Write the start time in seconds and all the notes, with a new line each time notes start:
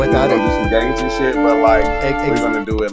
0.00 E4 G4 B4 G5
0.33 D4
0.68 C#4 E4 A4
1.31 D4 F5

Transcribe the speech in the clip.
Without we're it, gonna do some gangster shit, but like ex- we're gonna do it